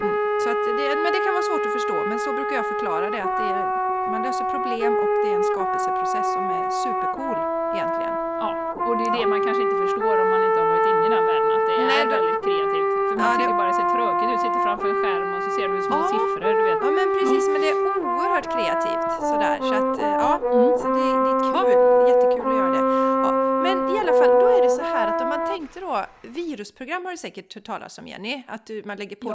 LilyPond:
\new Staff \with { instrumentName = "trombone" } { \time 4/4 \tempo 4 = 75 gis'1 | fis'2 gis'4 fis'4~ | fis'4 e'2 f'8 g'8~ | g'8 a'2. g'8~ |
g'8 f'2 g'4.~ | g'8 a'8 g'4. f'8 e'4 | d'8 c'8 d'8 b8 c'4 b4 | c'2 b4 e'4 | }